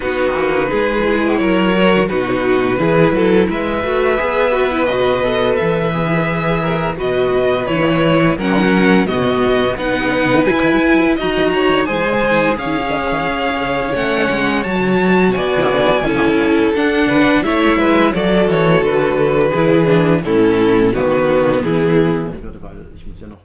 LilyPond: <<
  \new Staff \with { instrumentName = "violin" } { \time 4/4 \tempo 4 = 86 b'2 cis''4 b'4~ | b'4 e''2 dis''4 | e''2 dis''4 cis''4 | fis''4 dis''4 fis''4 gis''4 |
ais''4 gis''4 f''2 | fis''4 a''4 gis''2 | fis''4 e''4 d''8 cis''8 b'4~ | b'4 a'4 b'4 gis'4 | }
  \new Staff \with { instrumentName = "violin" } { \time 4/4 fis'4 gis'4 ais'4 fis'4 | gis'8 a'8 b'2.~ | b'4. ais'8 b'2 | ais'4 fis'4 b'2 |
dis''8 cis''8 c''4 cis''2~ | cis''2 d''4 a'4~ | a'8 b'8 cis''8 b'8 a'2 | gis'4 e'4 fis'4 e'4 | }
  \new Staff \with { instrumentName = "viola" } { \time 4/4 dis'4. e'4 fis'8 dis'4 | e'4. fis'8 gis'8 fis'16 e'16 fis'8 a'8~ | a'8 gis'4. fis'4 e'4 | cis'4 b4 dis'4 e'4 |
fis'4 gis'2. | cis'4 fis'2 e'4 | d'4 e'4 fis'2 | e'8 d'8 cis'4 b2 | }
  \new Staff \with { instrumentName = "cello" } { \time 4/4 b8 ais8 gis4 fis4 b,4 | e8 fis8 gis8 a8 b4 b,4 | e2 b,4 e4 | fis4 b,4 b4 e'4 |
dis'4 gis4 cis'2 | a8 gis8 fis4 b4 cis'4 | d'4 a8 gis8 fis8 e8 d4 | e4 a,4 dis4 e4 | }
>>